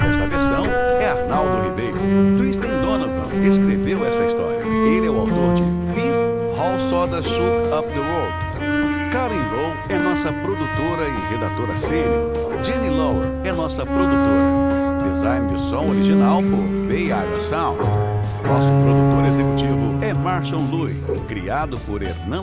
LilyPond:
\new Staff \with { instrumentName = "double bass" } { \time 4/4 \tempo 4 = 91 d'8 cis'8 b4 fis4 g4 | c'4 g4 ais4 a4 | f4 ais4 c'4 ais4 | dis'4 d'4 dis'4 d'4 |
dis'2 ais4 c'4~ | c'4 cis'2. | g2 gis4 gis,4 | cis1 | }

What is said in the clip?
desta versão é Arnaldo Ribeiro. Tristan Donovan escreveu esta história. Ele é o autor de Fizz, How Soda Shook Up the World. Karen Lowe é nossa produtora e redatora sênior. Jenny Lower é nossa produtora. Design de som original por Bay Area Sound. Nosso produtor executivo é Marshall Louis, criado por Hernan